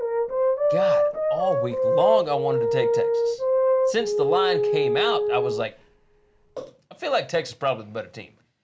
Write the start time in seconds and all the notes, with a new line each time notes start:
0.00 A#4
0.29 C5
0.57 D5
1.14 D#5
1.39 C#5
1.70 C5
2.27 A#4
3.38 C5
3.95 G#4